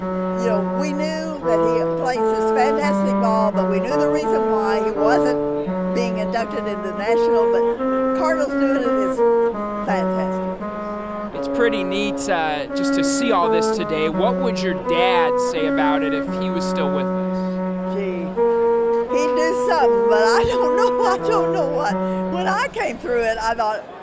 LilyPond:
\new Staff \with { instrumentName = "bassoon" } { \time 4/4 \tempo 4 = 85 fis2 e4 a4 | g4 fis8 d8 a4 d4 | fis4 gis4 ais4 c'4 | cis'8 c'8 ais8 gis8 fis4 gis4 |
cis2 cis'4 a8 gis8 | fis4 b4 cis'4 fis4~ | fis2 ais4 b4 | ais4 b4 e4 fis4 | }